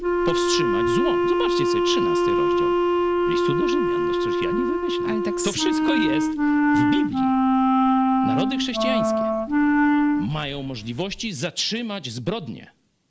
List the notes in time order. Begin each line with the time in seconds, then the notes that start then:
0.00 F4
5.56 D#4
6.34 D4
7.09 C4
8.72 A3
9.47 D4